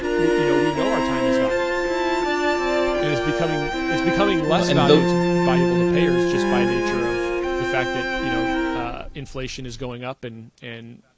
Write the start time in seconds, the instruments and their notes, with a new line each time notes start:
0.00 cello D4, viola F4, violin A#4 A#5
0.73 viola C4, cello E4, violin C5
1.48 viola F4, cello F4, violin A5
1.87 cello E4
2.23 cello D4, violin D5
2.58 cello C4
2.94 violin G5
3.00 cello A#3
3.71 cello C4, viola E4, violin C5
4.43 cello F3, viola F4, violin A5
5.93 violin G#5
6.31 cello G3
6.69 cello G#3
7.05 cello A#3
7.42 cello C4, violin G5
8.17 viola E4
8.51 violin A#4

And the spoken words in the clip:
we, you know we know our time is valuable, and it's becoming it's becoming less valuable to, valuable to payers just by nature of the fact that you know uh, inflation is going up and and